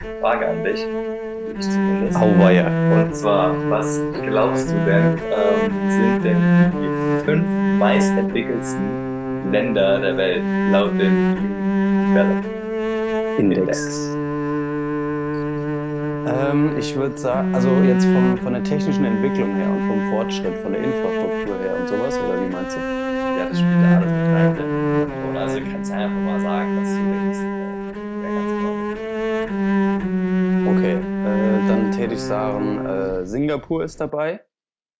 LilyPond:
\new Staff \with { instrumentName = "cello" } { \time 4/4 \tempo 4 = 58 a4. g8 f8 e8 d4 | c8 e8 a8 g8 f8 d8 g4 | c2 g8 fis8 g4 | a4 d2.~ |
d8. fis4 g2 a16~ | a8. b4 c'4 f8 e8 d16~ | d16 c8 g2~ g16 gis4 | a8 g8 fis4 g4 c4 | }